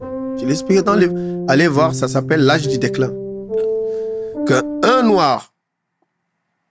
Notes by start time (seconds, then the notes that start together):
0.00 C4
0.88 F3
1.74 C3
2.62 G3
3.48 A3
4.34 D4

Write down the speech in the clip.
Je l'ai expliqué dans le livre. Allez voir, ça s'appelle l'âge du déclin. Que un noir,